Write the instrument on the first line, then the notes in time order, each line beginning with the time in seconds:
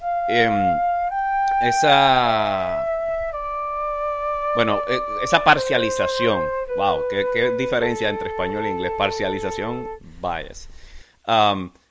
flute
0.00 F5
1.10 G5
2.22 E5
3.32 D5
5.55 C5
6.67 B4
7.79 A4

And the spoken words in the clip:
Em, esa, bueno, esa parcialización, wow, qué, diferencia entre español e inglés, parcialización, bias. Um,